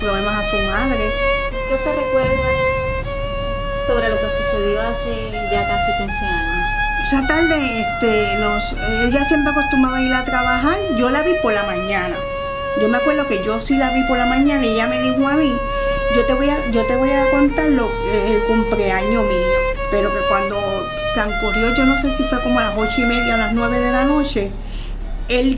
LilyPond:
\new Staff \with { instrumentName = "violin" } { \time 4/4 \tempo 4 = 79 dis''4 cis''4 c''2 | cis''2. f''4 | gis''4. fis''8 f''4. fis''8 | gis''4 fis''8 f''8 dis''2 |
cis''2 f''4 dis''4 | cis''2 c''4 ais'4~ | ais'4 c''4 cis''4 dis''4 | f''4 dis''4 f''4 cis''4 | }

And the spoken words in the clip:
problemas a su madre. ¿Qué usted recuerda sobre lo que sucedió hace ya casi 15 años? Esa tarde, este, nos, ella siempre acostumbraba ir a trabajar. Yo la vi por la mañana. Yo me acuerdo que yo sí la vi por la mañana y ella me dijo a mí, yo te voy a, yo te voy a contar lo, el cumpleaños mío. Pero que cuando transcurrió, yo no sé si fue como a las ocho y media, a las nueve de la noche, él